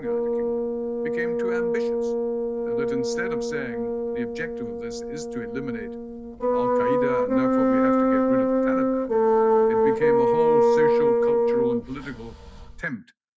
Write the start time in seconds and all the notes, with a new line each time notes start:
0.00 A#3
6.39 B3
7.27 C4
9.08 A3
9.99 A#3